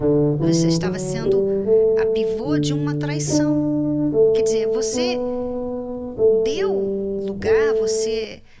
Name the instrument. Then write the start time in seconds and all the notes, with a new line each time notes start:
tuba
0.00 D3
0.40 E3
0.81 F#3
1.24 G3
1.64 A3
2.44 D3
3.29 D4
4.12 A3
4.93 B3
6.17 A3
6.55 G3
7.43 A3